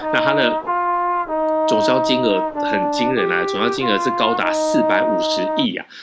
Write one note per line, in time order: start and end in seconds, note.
0.00 0.63 D#4
0.66 1.27 F4
1.27 2.53 D#4
2.53 3.16 D4
3.16 3.79 G4
3.80 4.40 F4
4.40 5.66 D#4